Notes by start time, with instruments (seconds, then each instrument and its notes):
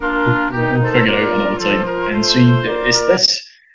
0.00 bassoon A#3, clarinet D4, oboe F4, flute A#4
0.51 bassoon D#3, clarinet D#4, oboe G4
0.81 oboe A4, flute C5
1.03 bassoon A#2, clarinet F4, oboe A#4, flute D5
1.57 bassoon F3, oboe A4, flute C5
1.85 oboe A#4
2.10 bassoon A3, oboe C5
2.64 bassoon A#3, flute D5
2.92 oboe A#4